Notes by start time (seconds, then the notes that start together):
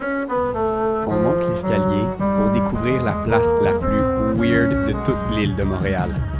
0.00 C#4
0.28 B3
0.53 A3
1.08 F3
1.62 F#3
2.18 G3
2.72 G#3
3.28 A#3
3.80 C4
4.38 C#4
4.91 G#3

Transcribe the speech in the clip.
On monte l'escalier pour découvrir la place la plus weird de toute l'île de Montréal,